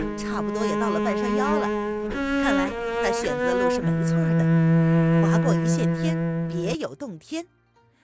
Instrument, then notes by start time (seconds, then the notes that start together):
cello
0.00 G#3
2.13 C#4
2.67 A#3
3.26 B3
3.81 E3